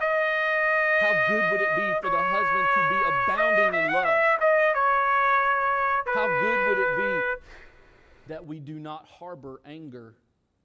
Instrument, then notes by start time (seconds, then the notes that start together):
trumpet
0.00 D#5
2.03 C#5
3.36 D#5
3.72 E5
3.88 F#5
4.04 E5
4.40 D#5
4.74 C#5
6.06 B4